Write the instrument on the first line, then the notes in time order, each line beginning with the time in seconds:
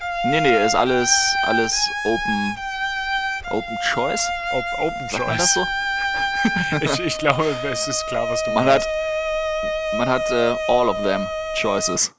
violin
0.00 F5
0.85 G5
1.71 G#5
2.56 G5
3.43 F5
5.14 G5
6.85 D#5